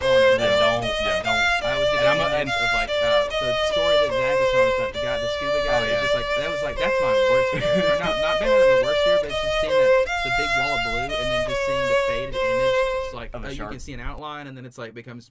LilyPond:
\new Staff \with { instrumentName = "violin" } { \time 4/4 \tempo 4 = 146 c''4 d''4 dis''4 f''4 | d''2 f''4 d''4 | dis''4 d''4 c''2 | d''1~ |
d''8 c''2 d''4 dis''8~ | dis''8 c''4 d''4 dis''4 c''8~ | c''8 f''2~ f''8 dis''4 | cis''2 c''2 | }